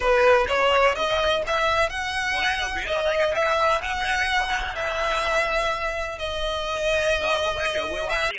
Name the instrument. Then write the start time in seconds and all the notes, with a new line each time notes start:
violin
0.00 B4
0.47 C#5
0.95 D#5
1.46 E5
1.89 F#5
2.86 D#5
3.34 E5
3.81 F#5
4.75 E5
6.18 D#5
8.09 E5